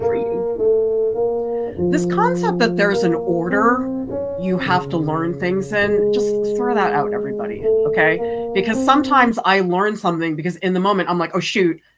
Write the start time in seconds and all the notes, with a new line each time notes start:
0.00 A#3
0.58 A3
1.14 A#3
1.77 F3
2.91 A#3
3.49 C4
4.10 C#4
4.65 C#3
5.82 G#3
7.62 A3
8.18 A#3
8.73 C4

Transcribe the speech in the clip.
for you. This concept that there's an order you have to learn things in, just throw that out, everybody. Okay. Because sometimes I learn something because in the moment I'm like, oh, shoot,